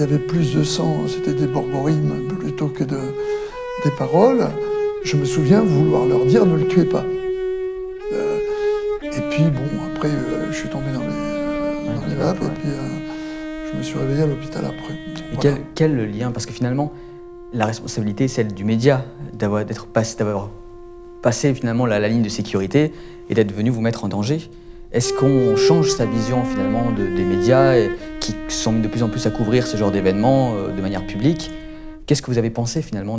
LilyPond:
\new Staff \with { instrumentName = "viola" } { \time 4/4 \tempo 4 = 60 fis'2. gis'8 b'8 | ais'8 gis'8 fis'2. | gis'4 d'8 dis'4. d'4 | dis'2.~ dis'8. f'16~ |
f'1~ | f'1~ | f'4 g'4 c'4 f'4 | dis'1 | }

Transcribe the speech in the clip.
y avait plus de sang, c'était des borborines plutôt que de, des paroles je me souviens vouloir leur dire ne le tuez pas. Euh, et puis, bon, après, euh, je suis tombé dans les, euh, dans les vapes, et puis je me suis réveillé à l'hôpital après. et quel, quel, lien Parce que finalement, la responsabilité, est celle du média, d'avoir passé, passé finalement la, ligne de sécurité et d'être venu vous mettre en danger. Est-ce qu'on change sa vision finalement de, des médias et, qui sont mis de plus en plus à couvrir ce genre d'événements de manière publique? Qu'est-ce que vous avez pensé finalement